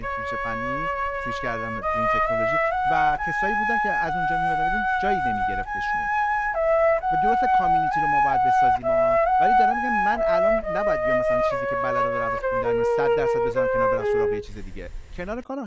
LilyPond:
\new Staff \with { instrumentName = "flute" } { \time 4/4 \tempo 4 = 133 cis''1 | dis''4 e''4 fis''4 gis''4~ | gis''4 fis''2.~ | fis''8 gis''2 e''4 fis''8~ |
fis''4. gis''4 fis''4 e''8~ | e''8 fis''4 gis''4 e''4 dis''8~ | dis''4. cis''2 c''8 | ais'2 c''4 gis'4 | }